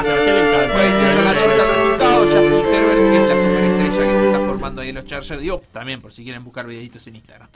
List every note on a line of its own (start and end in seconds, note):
0.00 0.67 D4
0.00 0.65 A4
0.00 1.33 D5
0.00 0.68 F5
0.68 1.35 G3
0.68 1.33 A#4
0.68 1.16 E5
1.16 1.32 G5
1.33 1.98 A3
1.33 1.66 A4
1.33 1.98 C#5
1.33 1.99 E5
1.66 1.98 G4
1.98 2.63 D3
1.98 2.64 F4
1.98 3.93 A4
1.98 2.63 D5
2.63 2.97 A3
2.63 3.28 E4
2.63 3.90 C5
2.97 3.28 G3
3.28 3.93 F#3
3.28 4.59 D4
3.90 4.58 G3
3.90 4.59 G4
3.90 4.55 B4